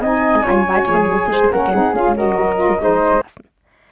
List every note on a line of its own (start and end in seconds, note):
0.00 0.44 C4
0.00 0.44 D#4
0.00 0.42 D#5
0.00 1.51 G#5
0.42 0.86 C#4
0.42 0.65 F4
0.42 1.28 C#5
0.67 0.86 F#4
0.86 1.07 F3
0.86 1.50 G#4
1.07 1.28 F#3
1.29 1.51 G#3
1.29 1.52 C5
1.50 1.72 A#3
1.50 1.72 C#4
1.50 1.71 A#4
1.50 1.94 F#5
1.71 1.92 C4
1.71 1.94 D#4
1.71 2.13 G#4
1.92 2.35 C#4
1.92 2.15 F4
1.92 2.16 F5
2.15 2.55 F#4
2.15 2.81 A#4
2.15 3.22 D#5
2.37 2.79 F#3
2.55 2.76 F4
2.79 3.22 G#3
2.79 3.22 D#4
2.79 3.22 C5